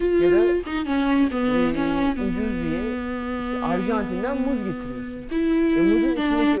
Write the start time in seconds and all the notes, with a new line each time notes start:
0.00 F4
0.66 D#4
0.85 C#4
1.31 B3
1.75 C#4
2.16 B3
5.31 E4
6.16 D4